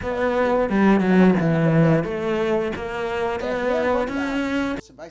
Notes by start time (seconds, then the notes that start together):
0.02 B3
0.69 G3
1.00 F#3
1.40 E3
2.04 A3
2.75 A#3
3.40 B3
4.08 C#4